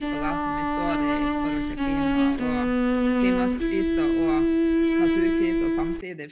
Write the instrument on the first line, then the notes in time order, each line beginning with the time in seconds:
viola
0.01 D4
1.77 C#4
2.39 B3
3.59 E4